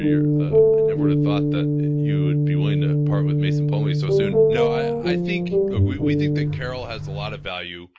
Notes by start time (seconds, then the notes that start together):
0.00 D3
0.50 A3
0.94 D3
4.07 G3
4.32 A3
4.55 A#3
5.03 F3
5.51 G3
5.74 G2
5.99 D3